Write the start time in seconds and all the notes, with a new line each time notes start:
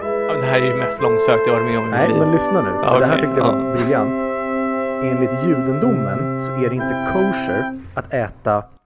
0.00 G#3 E4 B4 E5
0.98 A3 A4 C5
1.92 B3 D4 G4 D5
2.92 C4 E5
5.81 C3
6.75 C4 E4 G5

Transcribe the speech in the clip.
Ja, det här är ju mest långsökt jag varit med om i mitt Nej, liv. men lyssna nu, för Ja, det här tyckte jag var ja. briljant. Enligt judendomen så är det inte kosher att äta